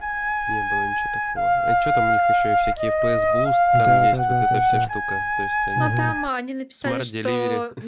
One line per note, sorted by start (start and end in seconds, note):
0.00 1.35 G#5
1.35 2.75 F5
2.76 3.45 D#5
3.45 4.14 F5
4.16 4.86 F#5
4.88 6.28 G#5